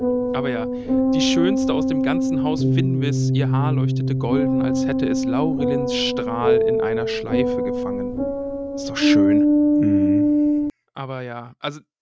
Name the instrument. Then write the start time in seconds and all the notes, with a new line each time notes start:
tuba
0.00 B3
0.88 C4
2.58 C3
4.29 C4
5.58 B3
6.41 A3
7.29 B3
8.16 C#4
8.99 D4